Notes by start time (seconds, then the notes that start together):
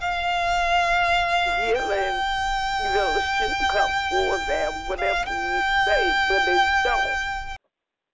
0.00 F5
1.74 G5
4.98 F5
5.26 G5